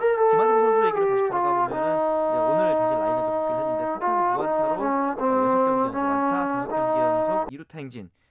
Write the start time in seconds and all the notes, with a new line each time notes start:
0.00 A#4
0.17 A4
0.94 G4
1.31 F4
1.71 D#4
4.00 F4
4.40 D#4
4.79 C#4
5.19 C4
5.91 C#4
6.70 D#4